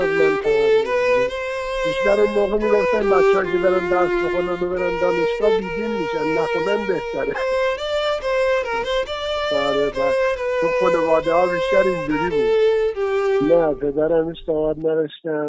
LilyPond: \new Staff \with { instrumentName = "violin" } { \time 4/4 \tempo 4 = 139 g'4 a'4 b'4 c''4~ | c''2 b'4 g'4 | f'2. ais'4~ | ais'8 a'8 ais'2.~ |
ais'4 c''4 d''4 c''4 | ais'8 c''8 d''2 c''4 | b'2 c''2 | ais'8 a'4. g'2 | }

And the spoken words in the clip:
از من خبر داره دیگه. بیشتر اون موقع می‌گفتن بچه که برن درس بخونن و برن دانشگاه بیدین میشن نخونن بهتره. آره تو خانواده ها بیشتر اینجوری بود. نه پدرم هیچ سواد نداشتن